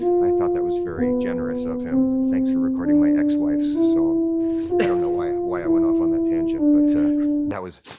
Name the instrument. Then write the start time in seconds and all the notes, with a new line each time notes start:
tuba
0.00 F4
0.97 B3
1.90 C4
2.83 D4
3.74 E4
4.70 F4
5.64 E4
6.58 D4